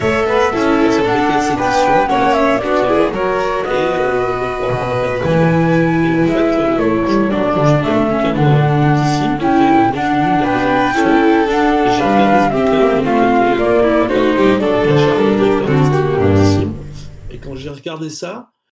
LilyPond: <<
  \new Staff \with { instrumentName = "flute" } { \time 4/4 \tempo 4 = 115 e''2 fis''4 g''4 | fis''8 e''8 d''4 cis''4 dis''4~ | dis''2 gis''2 | e''4 cis''4 d''4 e''4 |
fis''2 g''4 fis''4 | g''2 fis''4 f''4 | e''4 f''4 d''4 c''4 | d''8 c''8 ais'4 a'8 g'4. | }
  \new Staff \with { instrumentName = "violin" } { \time 4/4 cis''8 b'8 a'2 b'4 | cis''4 fis'8 gis'8 ais'4 b'4~ | b'1~ | b'4 a'2.~ |
a'1 | b'4 a'2 b'4 | g'4 f'4. e'8 fis'8 g'8 | a'4. g'8 fis'4 d'4 | }
  \new Staff \with { instrumentName = "viola" } { \time 4/4 a'4 e'4 d'2 | cis'4 d'8 e'8 fis'2~ | fis'2 e'2~ | e'2 d'4. cis'8 |
d'2 e'4 d'4~ | d'4 e'4 d'2 | c'2 ais4 dis'4 | d'2 c'8 ais4. | }
  \new Staff \with { instrumentName = "double bass" } { \time 4/4 a8 b8 cis'4 d'4 b4 | ais4 b4 fis4 b4~ | b4 b,4 e2 | gis4 a8 g8 fis8 d8 a4 |
d2 cis'4 d'4 | b4 cis'4 d'4 g4 | c'8 ais8 a4 ais4 a8 g8 | fis8 d8 g4 d4 g,4 | }
>>